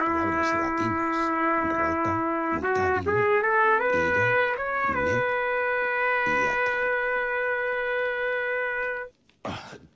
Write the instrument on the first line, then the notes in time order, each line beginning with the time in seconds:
trumpet
0.00 E4
2.62 F#4
3.06 G#4
3.42 A4
3.79 B4
4.57 C#5
4.94 B4